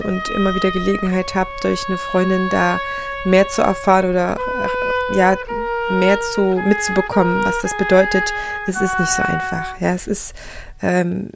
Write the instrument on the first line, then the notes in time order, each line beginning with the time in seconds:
oboe
0.00 D#5
1.11 C#5
4.36 B4
5.47 A#4
6.56 G#4
7.11 A#4
7.63 G#4
8.73 F#4